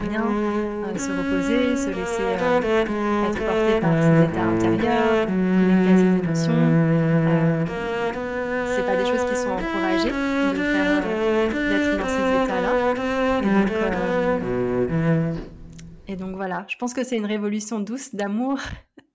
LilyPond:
\new Staff \with { instrumentName = "cello" } { \time 4/4 \tempo 4 = 125 gis2 cis'2 | ais4 b8 a8 gis4 a4 | e4 a,4 a4 fis4~ | fis4 e2. |
ais4 b2. | e'4 cis'4 d'4 a4 | d'4 c'4 b4 c'4 | g8 a8 b4 b,4 e4 | }